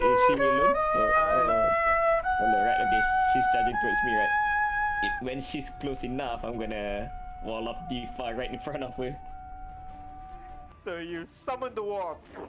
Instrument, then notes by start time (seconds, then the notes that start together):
flute
0.00 B4
0.37 C#5
0.73 D#5
1.47 E5
2.23 F#5
3.72 G#5
5.19 F#5